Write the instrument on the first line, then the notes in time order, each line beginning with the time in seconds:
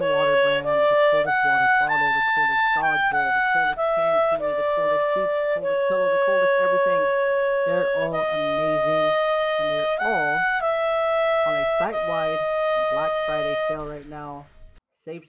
clarinet
0.00 C#5
0.63 D5
1.25 F#5
1.88 A5
2.82 G5
3.12 F#5
3.76 E5
4.39 D5
5.61 C#5
8.11 D#5
9.98 F#5
10.61 E5
11.91 D#5